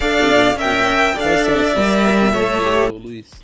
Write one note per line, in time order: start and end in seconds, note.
0.00 0.54 D4
0.00 0.57 A4
0.00 0.56 D5
0.00 0.58 F5
0.54 1.12 C#4
0.54 1.16 A#4
0.54 1.15 E5
0.60 1.18 G5
1.15 1.76 D4
1.15 1.74 A4
1.15 2.31 D5
1.15 1.43 F5
1.43 2.89 E5
1.76 2.33 G3
1.76 2.34 A#4
2.32 2.90 A3
2.32 2.62 A4
2.32 2.90 C#5
2.62 2.90 G4